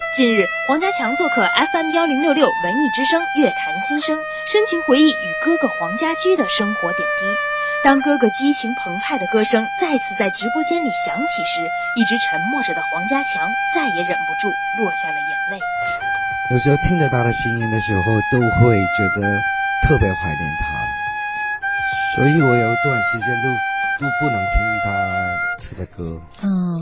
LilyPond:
\new Staff \with { instrumentName = "trumpet" } { \time 4/4 \tempo 4 = 75 e''4 f''4 g''4 a''4 | g''4 dis''2. | d''2 g''2~ | g''4 f''2 g''4~ |
g''2.~ g''8 f''8 | g''2 gis''4 f''4 | g''4 gis''2 g''4 | f''4 g''4 f''2 | }